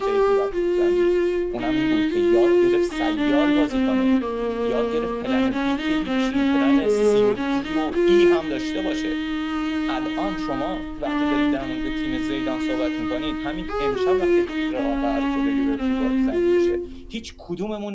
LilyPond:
\new Staff \with { instrumentName = "viola" } { \time 4/4 \tempo 4 = 114 g'4 f'2 dis'4 | f'4. dis'8 d'4 c'4 | ais2 c'8 cis'8 dis'8 c'8 | cis'4 gis4 cis'8 dis'8 f'4 |
dis'1~ | dis'4 d'4 dis'2~ | dis'2 gis'8 fis'8 f'8 dis'8 | cis'2 c'4 f'4 | }